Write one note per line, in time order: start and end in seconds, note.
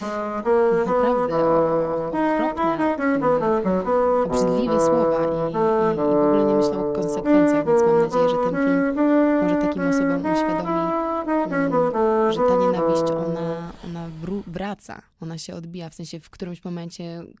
0.00 0.43 G#3
0.44 0.86 A#3
0.86 1.28 B3
1.29 2.12 E3
2.12 2.54 D#4
2.56 2.77 E4
2.77 2.97 D#4
2.97 3.18 C#4
3.20 3.39 B3
3.39 3.61 A3
3.63 3.84 F#3
3.84 4.26 B3
4.28 4.65 B2
4.65 5.50 E3
5.53 5.95 A3
5.95 7.22 D3
7.23 7.65 D4
7.65 8.07 A#3
8.10 8.51 B3
8.51 8.94 C#4
8.95 9.76 D4
9.76 10.18 C#4
10.23 10.63 D#4
10.63 11.26 E4
11.26 11.47 D#4
11.50 11.70 C#4
11.70 11.91 B3
11.92 12.35 A3
12.35 12.74 B3
12.74 13.59 E3